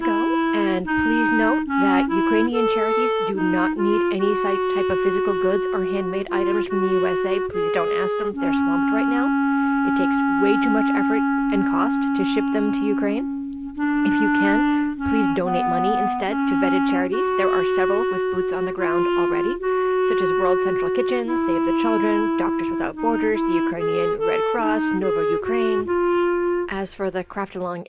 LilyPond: \new Staff \with { instrumentName = "clarinet" } { \time 4/4 \tempo 4 = 72 e'4 dis'4 cis'8 e'8 a'4 | dis'8 f'8 fis'2~ fis'8 f'8 | fis'4 gis'4 cis'2~ | cis'1~ |
cis'8 d'4. cis'8 b4 cis'8~ | cis'8 fis'2 f'4 fis'8~ | fis'4. e'2 dis'8 | e'8 gis'8 a'8 dis'8 gis'8 fis'8 f'4 | }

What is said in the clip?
go, and please note that Ukrainian charities do not need any type of physical goods or handmade items from the USA. Please don't ask them. They're swamped right now. It takes way too much effort and cost to ship them to Ukraine. If you can, please donate money instead to vetted charities. There are several with boots on the ground already, such as World Central Kitchen, Save the Children, Doctors Without Borders, the Ukrainian Red Cross, Nova Ukraine, as for the craft along